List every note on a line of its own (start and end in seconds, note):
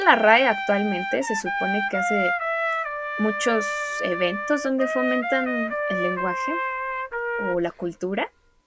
0.00 1.18 G5
1.20 1.43 A5
1.45 1.92 G5
1.92 2.39 F5
2.39 2.84 E5
2.84 4.73 D5
4.78 5.22 D#5
5.22 5.45 F5
5.45 5.69 D#5
5.70 6.16 D5
6.16 7.11 C5
7.12 7.59 A#4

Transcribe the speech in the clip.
la RAE actualmente se supone que hace muchos eventos donde fomentan el lenguaje o la cultura,